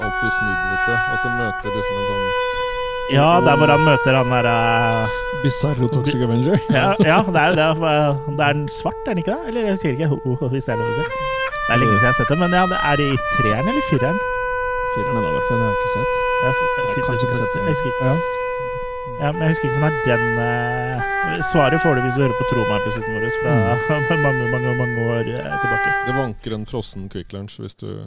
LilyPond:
\new Staff \with { instrumentName = "oboe" } { \time 4/4 \tempo 4 = 73 fis'2 b'2 | ais'4 b'2 a'4~ | a'1~ | a'4 ais'8 c''8 d''4 dis''4 |
d''8 c''8 b'2.~ | b'2.~ b'8 a'8~ | a'4. g'8 fis'4 b'4 | a'2. g'4 | }